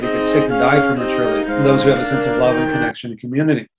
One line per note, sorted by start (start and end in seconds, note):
0.00 0.49 C4
0.00 0.50 D#4
0.00 0.97 G#4
0.00 0.49 D#5
0.49 0.97 C#4
0.49 0.96 F5
0.96 1.21 C4
0.96 1.94 D#4
0.96 1.46 G4
0.96 1.45 D#5
1.24 1.46 A#3
1.46 1.95 G#3
1.46 1.95 C5
1.46 2.45 F5
1.94 2.44 A#3
1.94 2.43 D4
1.94 2.91 A#4
2.43 2.91 D#3
2.43 2.68 D#4
2.43 2.91 G5
2.72 2.91 D4